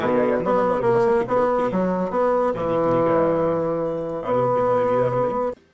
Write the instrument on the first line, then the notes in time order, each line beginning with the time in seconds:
bassoon
0.01 B2
0.44 B3
0.81 A#3
1.27 B3
1.71 F#3
2.10 B3
2.54 E3
4.24 B3